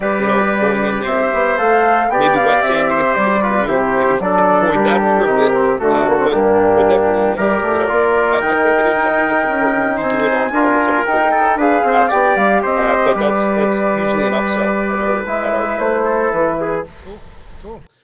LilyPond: <<
  \new Staff \with { instrumentName = "flute" } { \time 4/4 \tempo 4 = 114 d''2 e''4 f''4 | g''8 f''8 e''4 d''4 c''4 | d''4 ais'8 a'8 ais'4 a'4 | g'2 d''2 |
g''2. gis''4~ | gis''4 g''4 f''4 g''8 f''8 | dis''4 d''2.~ | d''4 e''4 c''4 b'4 | }
  \new Staff \with { instrumentName = "trumpet" } { \time 4/4 b'2 c''2 | d''4. c''4 b'8 g'4 | a'4 g'2 fis'4 | d'2 ais'2~ |
ais'2. c''4 | ais'4. a'8 b'8 c''8 d''4 | c''4 b'2.~ | b'2~ b'8 a'4 gis'8 | }
  \new Staff \with { instrumentName = "trombone" } { \time 4/4 g'2. a'4 | g'2~ g'8 f'8 e'4 | d'2 dis'8 c'8 a8 ais16 c'16 | ais2 g'4 f'4 |
dis'1 | f'4 dis'4 gis'4 g'4~ | g'1~ | g'4 e'2. | }
  \new Staff \with { instrumentName = "bassoon" } { \time 4/4 g2 c'8 b8 a4 | b4 c'4 g4 c4 | fis4 g4 c4 d4 | g,2 g8 a8 ais4 |
dis4 dis'4 cis'4 c'4 | d'4 dis'4 d'8 c'8 b8 g8 | c'4 g2.~ | g4 gis4 a4 e4 | }
>>